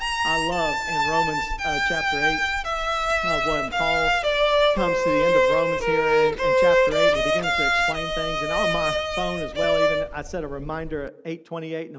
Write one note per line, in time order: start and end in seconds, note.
0.00 0.51 A#5
0.51 1.58 A5
1.58 2.64 G5
2.64 3.70 E5
3.71 4.23 F5
4.23 4.76 D5
4.76 5.80 C5
5.80 6.33 A#4
6.38 6.91 C5
6.91 7.14 D5
7.14 7.41 D#5
7.43 7.93 F5
7.93 9.53 D#5
9.55 10.08 D5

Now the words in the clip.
I love in Romans uh, chapter 8 uh, when Paul comes to the end of Romans here in, in chapter 8 and he begins to explain things. And on my phone as well, even I set a reminder at 8.28 in the